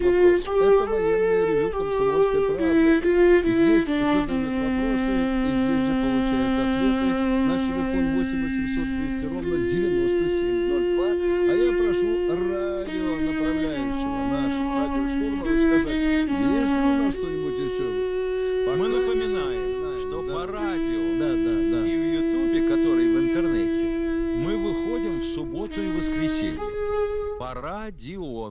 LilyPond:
\new Staff \with { instrumentName = "viola" } { \time 4/4 \tempo 4 = 70 f'8 g'8 a'4 g'4 e'8 f'8 | e'8 d'8 c'2.~ | c'2. f'4~ | f'2. dis'4 |
cis'2 e'8 dis'8 cis'4 | fis'1 | e'1~ | e'2 dis'4 gis'4 | }